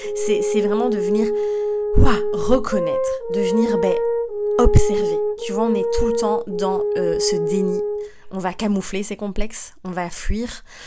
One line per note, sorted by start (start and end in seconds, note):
0.00 2.68 G#4
2.68 3.20 C5
3.20 4.28 A#4
4.28 5.36 G#4
5.37 6.45 A#4
6.48 8.10 G#4